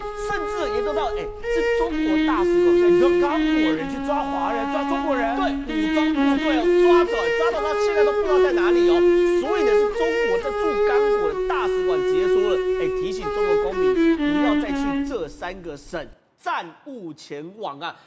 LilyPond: \new Staff \with { instrumentName = "viola" } { \time 4/4 \tempo 4 = 127 gis'2. ais'4 | dis'4 f'2 dis'4 | cis'1 | dis'4 cis'8 dis'8 f'4 ais'4 |
gis'4. fis'8 f'2 | gis'4 ais'4 gis'2 | fis'1 | gis'4 fis'8 e'8 d'4 cis'4 | }